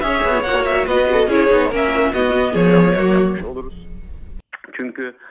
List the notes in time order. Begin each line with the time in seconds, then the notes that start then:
0.00 C#4 G#4 C#5 E5
0.23 B3
0.43 A#3 F#4 F#5
0.65 E5
0.86 B3 B4 D#5
1.12 A4
1.27 C#4 E4 G#4 C#5
1.49 B3 D#4
1.69 A#3 C#4 A#4
1.75 E5
2.13 B3 F#4 D#5
2.52 F3 G#4 C#5
2.95 F#3 A#3 F#4